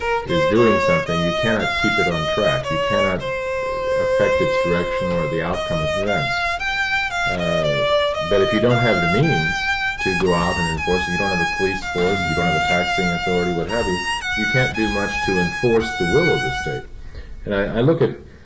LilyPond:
\new Staff \with { instrumentName = "violin" } { \time 4/4 \tempo 4 = 114 ais'8 c''8 cis''4 dis''4 f''4 | dis''4 cis''4 c''2~ | c''2~ c''8 dis''4 f''8~ | f''8 g''4 f''8 dis''8 d''4 dis''8~ |
dis''8 f''4 g''4. gis''8 ais''8~ | ais''8 gis''2 f''4.~ | f''2 ais''4 fis''4 | gis''2 fis''2 | }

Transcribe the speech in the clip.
is doing something, you cannot keep it on track. You cannot affect its direction or the outcome of events. Uh, but if you don't have the means to go out and enforce it, you don't have a police force, you don't have a taxing authority, what have you, you can't do much to enforce the will of the state. And I, I look at